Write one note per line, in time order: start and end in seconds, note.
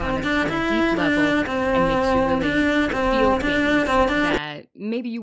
0.01 0.23 C4
0.23 0.48 D4
0.49 0.97 E4
0.97 1.45 D4
1.46 2.41 C4
2.41 2.90 D4
2.92 3.40 C4
3.41 3.86 D4
3.86 4.08 C4
4.08 4.32 D4